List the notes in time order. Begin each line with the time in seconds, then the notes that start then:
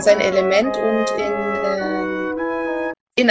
0.00 E4 C#5 F#5
0.08 C#4
0.32 F#4 E5
0.61 G#3 G#4 C5 D#5
1.18 C#4 C#5 E5
1.77 D#4 F#4 B4 F#5
2.35 E4 G#5
2.65 D#4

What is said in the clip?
sein Element und in, ähm, in